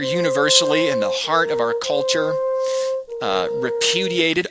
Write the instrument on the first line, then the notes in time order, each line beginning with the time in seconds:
horn
0.00 C5
1.24 A#4
1.83 C5
3.07 A#4